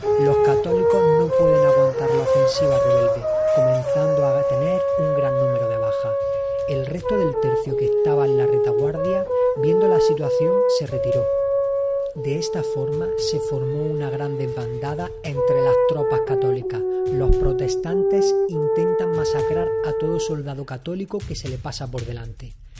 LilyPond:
\new Staff \with { instrumentName = "horn" } { \time 4/4 \tempo 4 = 94 gis'4 ais'4 c''4 ais'8 c''8 | cis''4 dis''4 cis''2~ | cis''2. b'8 a'8 | gis'2 cis''8 b'8 a'4 |
b'4 cis''2 a'4~ | a'1 | b'4 a'8 g'8 fis'2 | g'4 a'2. | }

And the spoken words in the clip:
Los católicos no pueden aguantar la ofensiva rebelde, comenzando a tener un gran número de bajas. El resto del tercio que estaba en la retaguardia, viendo la situación, se retiró. De esta forma se formó una gran desbandada entre las tropas católicas. Los protestantes intentan masacrar a todo soldado católico que se le pasa por delante.